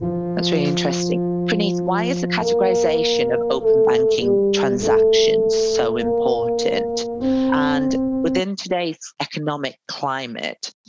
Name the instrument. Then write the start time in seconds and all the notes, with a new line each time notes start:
tuba
0.00 F3
2.40 A#3
3.59 A3
4.19 G3
4.81 A3
5.99 A#3
7.20 C4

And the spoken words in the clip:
That's really interesting. Praneeth, why is the categorization of open banking transactions so important? And within today's economic climate,